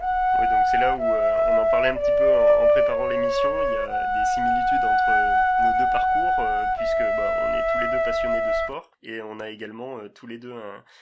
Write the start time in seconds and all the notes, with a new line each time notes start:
0.00 F#5
0.97 E5
1.94 D5
2.89 C#5
3.86 F#5
6.77 E5